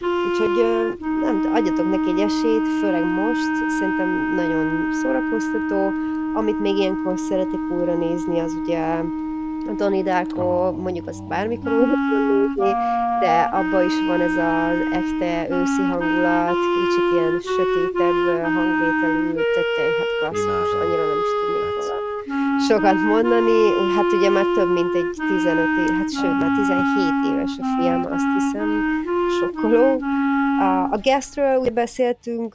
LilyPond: \new Staff \with { instrumentName = "clarinet" } { \time 4/4 \tempo 4 = 62 f'4 dis'2.~ | dis'1~ | dis'1 | cis'4 ais4 dis'2 |
cis'8 dis'8 f'4 fis'8 f'8 dis'4 | ais'4 gis'2 cis'8 dis'8 | f'2 dis'4 cis'4~ | cis'8 c'8 cis'8 dis'8 f'8 dis'8 cis'4 | }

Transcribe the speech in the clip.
Úgyhogy nem, adjatok neki egy esélyt, főleg most, szerintem nagyon szórakoztató. Amit még ilyenkor szeretek újra nézni, az ugye a Donnie Darko, oh. mondjuk azt bármikor újra nézni, de abban is van ez az ekte őszi hangulat, kicsit ilyen sötétebb hangvételű, tehát hát klasszikus, Imádom. annyira nem is tudnék róla sokat mondani, hát ugye már több mint egy 15 év, hát sőt, már 17 éves a film, azt hiszem, sokkoló. A, a guestről úgy beszéltünk,